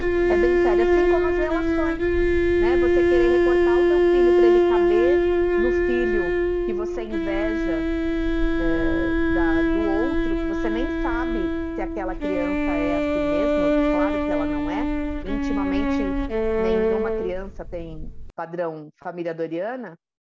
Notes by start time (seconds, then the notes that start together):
0.00 F4
1.49 E4
1.99 F4
7.11 E4
12.19 D4
15.27 C#4
16.29 A3